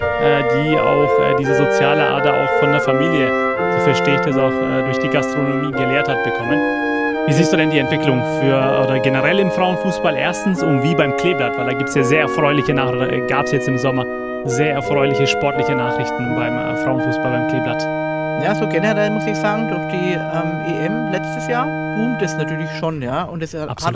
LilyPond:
<<
  \new Staff \with { instrumentName = "trumpet" } { \time 4/4 \tempo 4 = 84 f''2 g''4 f''4 | e''4 f''4 e''2 | f''8 g''8 gis''4 g''2 | gis''2~ gis''8. f''4~ f''16~ |
f''8. cis''4 dis''2~ dis''16~ | dis''16 f''2 fis''4. g''16~ | g''1~ | g''1 | }
  \new Staff \with { instrumentName = "horn" } { \time 4/4 d''4 c''4 d''4 c''4~ | c''1 | ais'4 b'8 ais'2~ ais'8 | c''2~ c''8. gis'4~ gis'16~ |
gis'8. fis'2.~ fis'16~ | fis'8. b'4 ais'2~ ais'16~ | ais'1~ | ais'1 | }
  \new Staff \with { instrumentName = "trombone" } { \time 4/4 ais'4 f'4 ais'4 a'4 | g'4 a'4 g'2 | f'2 dis'2~ | dis'2~ dis'8. cis'4~ cis'16~ |
cis'4.~ cis'16 dis'2~ dis'16~ | dis'4.~ dis'16 d'4 dis'4~ dis'16~ | dis'1~ | dis'1 | }
  \new Staff \with { instrumentName = "tuba" } { \time 4/4 ais4. a8 g4 a8 ais8 | c'4 f4 c'2 | cis'4 d'4 dis'4 dis4 | gis2~ gis8. cis'4~ cis'16~ |
cis'8. ais4 b2~ b16~ | b16 ais8 gis4 ais4 dis4~ dis16~ | dis1~ | dis1 | }
>>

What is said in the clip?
äh, die auch äh, diese soziale Ader auch von der Familie, so verstehe ich das auch, äh, durch die Gastronomie gelehrt hat bekommen. Wie siehst du denn die Entwicklung für oder generell im Frauenfußball erstens und wie beim Kleeblatt? Weil da gibt es ja sehr erfreuliche Nachrichten, oder gab es jetzt im Sommer sehr erfreuliche sportliche Nachrichten beim äh, Frauenfußball beim Kleeblatt. Ja, so generell muss ich sagen, durch die ähm, EM letztes Jahr boomt es natürlich schon, ja. Und es Absolut.